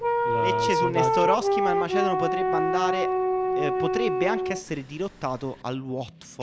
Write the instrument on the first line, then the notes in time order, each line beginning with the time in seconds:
saxophone
0.00 A#4
0.91 A4
1.38 G4
1.85 F#4